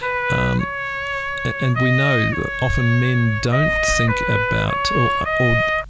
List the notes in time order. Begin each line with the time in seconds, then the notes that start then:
0.01 B4
0.58 C#5
1.75 D#5
2.32 C#5
3.51 D#5
4.08 B4
4.67 C#5
5.24 D#5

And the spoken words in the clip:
Um, and we know often men don't think about or, or